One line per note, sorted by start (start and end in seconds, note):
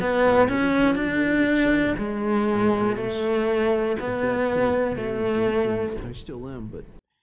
0.00 0.48 B3
0.48 0.95 C#4
0.95 1.95 D4
1.97 2.96 G#3
2.96 3.96 A3
4.00 4.96 B3
4.96 5.96 A3